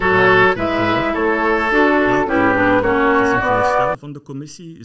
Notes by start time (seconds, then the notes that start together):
0.00 F#3 F#4 A4 C#5
0.55 G#3 E4 B4 E5
1.13 A3 A4 C#5
1.71 D4 F#4 A4
2.26 C#4 E4 G4 B4
2.53 B3 D4
2.81 A#3 C#4 F#4 C#5
3.39 B3 D5